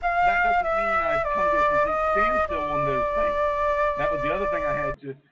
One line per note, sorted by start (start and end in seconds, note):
0.02 0.63 F5
0.63 1.24 E5
1.24 1.85 D5
1.85 2.47 D#5
2.47 4.94 D5